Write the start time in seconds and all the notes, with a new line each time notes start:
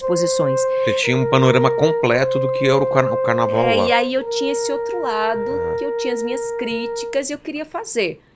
0.00 C5
1.03 A#4
2.09 C5
4.18 A#4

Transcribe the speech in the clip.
posições. Você tinha um panorama completo do que era o, car- o carnaval É, lá. e aí eu tinha esse outro lado, É. que eu tinha as minhas críticas e eu queria fazer.